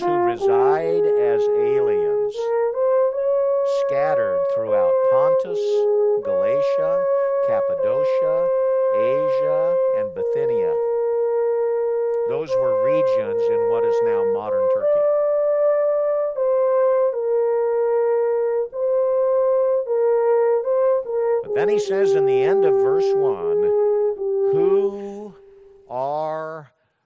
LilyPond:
\new Staff \with { instrumentName = "horn" } { \time 4/4 \tempo 4 = 77 f'8 g'8 gis'2 ais'8 c''8 | cis''2 c''4 gis'4 | cis''2 c''2~ | c''4 ais'2. |
c''4 ais'4. c''8 d''4~ | d''4 c''4 ais'2 | c''4. ais'4 c''8 ais'8 gis'8 | g'2 gis'4 g'4 | }